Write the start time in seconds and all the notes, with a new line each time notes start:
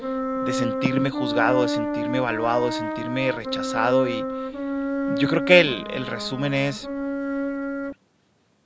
0.00 C4
1.12 D4
2.27 D#4
3.43 C4
4.52 C#4
5.64 G#3
6.81 C#4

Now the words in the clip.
de sentirme juzgado, de sentirme evaluado, de sentirme rechazado. Y yo creo que el, el resumen es,